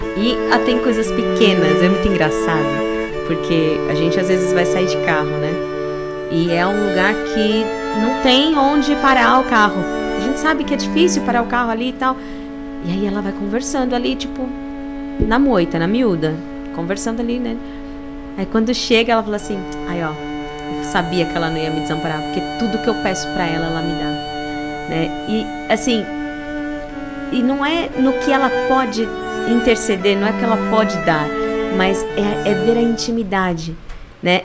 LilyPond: <<
  \new Staff \with { instrumentName = "violin" } { \time 4/4 \tempo 4 = 58 cis''4 d''4 cis''4 d''4~ | d''2~ d''16 fis''8. g''16 a''8.~ | a''16 g''4 fis''4 e''4.~ e''16~ | e''1~ |
e''2~ e''8. fis''4~ fis''16~ | fis''1~ | fis''2. g''4 | fis''4 e''2 fis''4 | }
  \new Staff \with { instrumentName = "violin" } { \time 4/4 a'1~ | a'2~ a'16 d''4 e''8.~ | e''16 d''4 fis'4 b'4 a'8.~ | a'1~ |
a'1~ | a'1~ | a'2. b'4 | fis'4 b'4 a'2 | }
  \new Staff \with { instrumentName = "viola" } { \time 4/4 e'4 fis'4 e'4 fis'4~ | fis'2~ fis'16 a'4.~ a'16~ | a'16 d'2. cis'8.~ | cis'1~ |
cis'2~ cis'8. d'4~ d'16~ | d'1~ | d'1~ | d'2 cis'4 a4 | }
  \new Staff \with { instrumentName = "cello" } { \time 4/4 a4 fis4 a4 d4~ | d2~ d16 d'4 cis'8.~ | cis'16 b4 a4 g4 a8.~ | a1~ |
a2~ a8. d4~ d16~ | d1~ | d4 d'4 cis'4 b4 | a4 g4 a4 d4 | }
>>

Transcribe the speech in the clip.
e tem coisas pequenas, é muito engraçado, porque a gente às vezes vai sair de carro, né? E é um lugar que não tem onde parar o carro. A gente sabe que é difícil parar o carro ali e tal. E aí ela vai conversando ali, tipo, na moita, na miúda, conversando ali, né? Aí quando chega, ela fala assim: aí ó, eu sabia que ela não ia me desamparar, porque tudo que eu peço pra ela, ela me dá. Né? E assim, e não é no que ela pode interceder, não é que ela pode dar, mas é, é ver a intimidade, né?